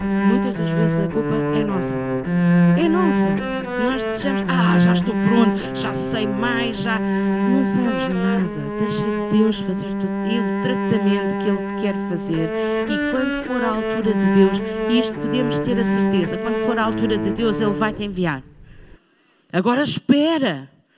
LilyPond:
\new Staff \with { instrumentName = "cello" } { \time 4/4 \tempo 4 = 107 g4 e4 d4 c4 | f4 g4 c'8 b8 a8 g8 | f4 g4 c2 | g2 c'8 ais8 gis4~ |
gis4 g2.~ | g2 a4 d'8 cis'8 | b8 a8 g4 a4 d4 | g4 a4 a,4 d4 | }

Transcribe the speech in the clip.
muitas das vezes a culpa é nossa. É nossa. Nós desejamos, ah, já estou pronto, já sei mais, já. Não sabes nada. Deixa Deus fazer o tratamento que Ele quer fazer. E quando for a altura de Deus, isto podemos ter a certeza, quando for a altura de Deus, Ele vai te enviar. Agora espera,